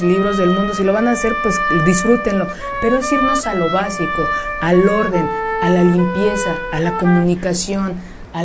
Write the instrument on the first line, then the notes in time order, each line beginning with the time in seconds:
oboe
0.00 D#5
0.84 D5
2.59 C#5
3.00 D5
3.42 E5
3.83 D5
4.71 C#5
5.11 A4
5.97 B4
6.83 A4
7.03 G4